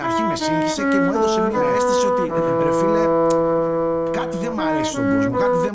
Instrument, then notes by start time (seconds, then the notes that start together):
bassoon
0.01 E4
0.39 D#4
0.76 C#4
1.13 A3
1.52 B3
2.28 E3
4.56 D#4
4.92 C#4
5.31 B3